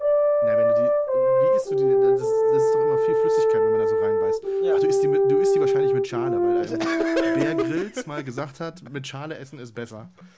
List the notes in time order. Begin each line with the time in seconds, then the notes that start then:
0.00 D5
1.07 C5
1.66 G4
2.19 A4
4.43 G4
6.11 F4
6.68 E4